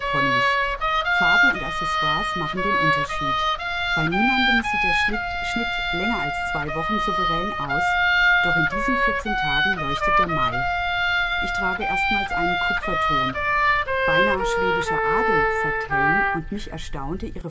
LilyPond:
\new Staff \with { instrumentName = "oboe" } { \time 4/4 \tempo 4 = 117 cis''4. dis''8 f''4 dis''4~ | dis''4 cis''4 dis''4 f''4 | g''4 gis''4 f''2~ | f''4 dis''2 f''4~ |
f''4 cis''4 fis''4 dis''8 d''8 | dis''8 f''2~ f''8 g''4 | f''4 dis''4 d''4 c''4 | ais'4 a'2 g'4 | }